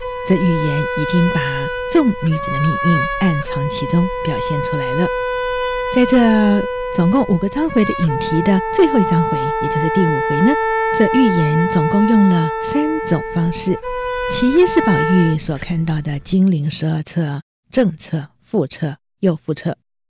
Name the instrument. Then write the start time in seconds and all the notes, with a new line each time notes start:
oboe
0.00 B4
2.30 C#5
3.45 B4
7.68 C#5
8.07 A4
13.82 B4
14.60 A4